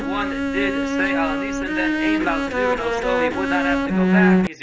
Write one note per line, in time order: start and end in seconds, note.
0.00 1.66 C#4
1.66 2.22 D#4
2.23 2.51 C#4
2.51 2.77 B3
2.77 3.02 A#3
3.02 3.30 B3
3.34 3.89 C#4
3.89 4.44 F#3